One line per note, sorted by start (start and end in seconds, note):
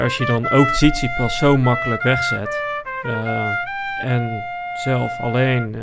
0.01 0.19 C5
0.19 0.39 D5
0.42 0.80 E5
0.80 1.61 F5
1.62 1.99 E5
1.99 2.40 F5
2.44 2.84 D5
2.85 3.03 C5
3.03 3.23 A#4
3.25 3.65 F5
3.65 4.06 G5
4.07 5.69 F5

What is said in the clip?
als je dan ook Tsitsipas zo makkelijk wegzet... en zelf alleen